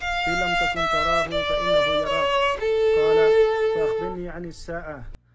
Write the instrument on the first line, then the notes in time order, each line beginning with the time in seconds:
violin
0.00 F5
0.75 E5
1.31 D5
2.05 C#5
2.60 A4